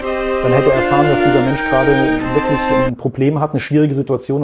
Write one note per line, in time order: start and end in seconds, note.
0.00 0.72 C4
0.00 0.74 G4
0.00 1.09 C5
0.00 0.76 D#5
0.73 1.46 D4
0.73 1.46 F4
0.73 1.48 F5
1.12 2.20 A#4
1.46 2.89 D#4
1.46 2.20 D#4
1.46 2.20 G5
2.20 2.89 C4
2.20 2.89 C5
2.20 2.89 A5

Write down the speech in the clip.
dann hätte er erfahren, dass dieser Mensch gerade wirklich ein Problem hat, eine schwierige Situation